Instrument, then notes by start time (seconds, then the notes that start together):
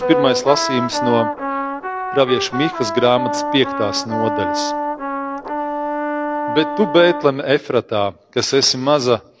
trombone
0.00 B3
0.47 E4
0.91 D4
1.38 C#4
1.82 F#4
2.25 G4
2.52 F#4
2.73 E4
3.15 D4
3.62 C#4
4.08 D4
4.98 C#4
5.48 D4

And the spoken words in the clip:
Pirmais lasījums no pravieša Mihas grāmatas piektās nodaļas. Bet tu, Bētlem, Efratā, kas esi maza